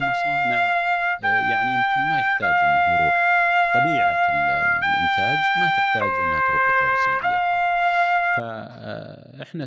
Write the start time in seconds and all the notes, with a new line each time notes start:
0.00 F5
1.22 G5
2.41 F5
4.81 G5
6.01 C5
7.22 F5